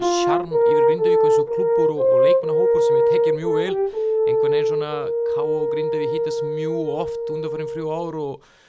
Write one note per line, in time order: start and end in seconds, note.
0.00 0.48 F4
0.51 0.98 A#4
0.98 1.46 A4
1.47 1.95 A#4
1.96 2.42 C5
2.42 3.39 A#4
3.42 3.66 A4
3.66 3.90 G4
3.93 4.88 A4
4.88 8.29 A#4